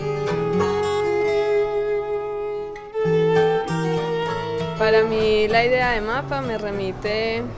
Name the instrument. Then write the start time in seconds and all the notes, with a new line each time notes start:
violin
0.00 G#4
2.92 A4
3.68 A#4
4.76 A4